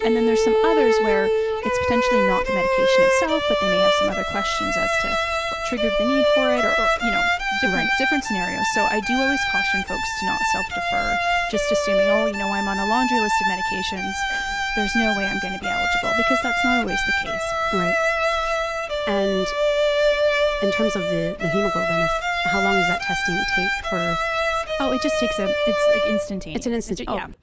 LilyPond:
\new Staff \with { instrumentName = "violin" } { \time 4/4 \tempo 4 = 73 a'2 b'4 c''4 | d''4 e''2 d''4 | e''8 f''8 g''4 a''4 g''4 | a''4 f''4 d''4 a''4~ |
a''4 g''2 f''8 e''8 | f''8 g''8 e''2 d''4~ | d''2 e''4 f''4 | g''4 e''4 dis''4 d''4 | }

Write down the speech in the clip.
And then there's some others where it's potentially not the medication itself, but they may have some other questions as to what triggered the need for it, or, or you know, different Right. different scenarios. So I do always caution folks to not self defer, just assuming, oh, you know, I'm on a laundry list of medications. There's no way I'm going to be eligible because that's not always the case. Right. And in terms of the the hemoglobin, if how long does that testing take for? Oh, it just takes a. It's like instantaneous. It's an instant- oh, yeah,